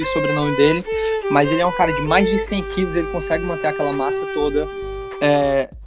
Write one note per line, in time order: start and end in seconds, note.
0.00 0.40 C5
0.40 0.81 B4
0.85 1.21 A4
1.21 1.42 G4
1.42 1.63 C5
1.65 2.06 B4
2.06 2.47 A4
2.48 5.56 G4